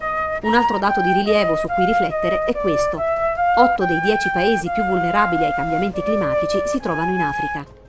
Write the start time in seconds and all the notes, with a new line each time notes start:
0.00 D#5
0.42 A#5
0.87 G5
1.25 D#5
1.68 F5
2.10 D#5
2.54 D5
2.97 E5
3.36 F5
3.79 G5
4.65 F5
5.93 D5
6.79 G#5